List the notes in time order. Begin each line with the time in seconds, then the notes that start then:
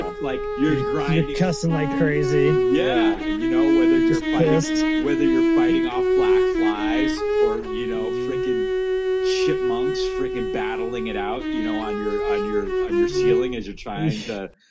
0.00 G#4
1.68 C#4
2.11 F#4
2.94 E4
3.20 D#4
3.39 E4
4.21 D#4
4.44 C#4
4.62 D#4
5.06 E4
5.91 F#4
6.54 E4
6.76 D#4
7.16 G#4
7.64 F#4
11.40 D#4
11.82 G#4
12.66 F#4
12.89 F4
13.10 F#4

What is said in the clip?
just like you're, you're grinding, you're cussing like crazy. Yeah, yeah. you know, whether you're fighting, pissed. whether you're fighting off black flies or you know, mm-hmm. freaking chipmunks freaking battling it out, you know, on your on your on your mm. ceiling as you're trying to